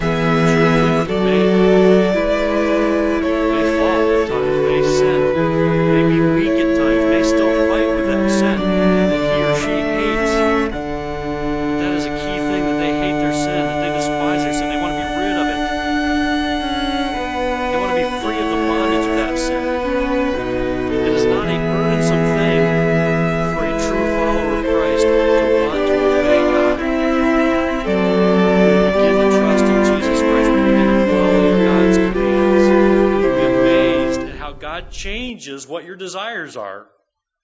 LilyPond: <<
  \new Staff \with { instrumentName = "violin" } { \time 4/4 \tempo 4 = 56 e''4 d''2 cis''4 | b'2 cis''2 | d''4 e''4 fis''2~ | fis''1~ |
fis''1 | e''2. c''4 | d''4 e''4 d''2 | c''2 b'4 c''4 | }
  \new Staff \with { instrumentName = "violin" } { \time 4/4 gis'4 a'4 b'4 a'4~ | a'4 gis'4 a'2~ | a'1~ | a'1 |
b'4 cis''4 b'4. a'8 | gis'2 b'4 a'4 | g'8 f'8 e'4 a'4 g'8 f'8 | e'4 a'4 g'2 | }
  \new Staff \with { instrumentName = "viola" } { \time 4/4 b4 fis'4 e'2 | fis'4 e'2. | d'4. cis'8 d'2~ | d'1~ |
d'4 e'4. cis'8 dis'4 | b2 e'2 | d'4 c'2 b4 | c'4 d'8 e'8 f'4 e'4 | }
  \new Staff \with { instrumentName = "cello" } { \time 4/4 e4 fis4 gis4 a4 | d4 e4 a4. g8 | fis8 d8 a4 d2~ | d2 d'4. cis'8 |
b4 a4 b4 b,4 | e2 gis4 a4 | b4 c'4 fis4 g4 | a8 g8 fis4 g4 c4 | }
>>